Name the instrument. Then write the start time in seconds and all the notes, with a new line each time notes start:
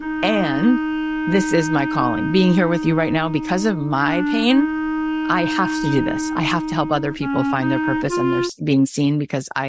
clarinet
0.00 D#4
4.01 D4
4.47 D#4
7.18 C#4
7.59 D#4
8.08 F4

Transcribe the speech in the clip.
and this is my calling. Being here with you right now because of my pain, I have to do this. I have to help other people find their purpose and they're being seen because I